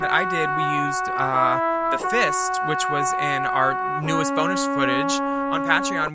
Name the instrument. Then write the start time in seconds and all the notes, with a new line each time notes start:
trombone
0.00 F#4
1.33 E4
2.02 F#4
4.04 C#4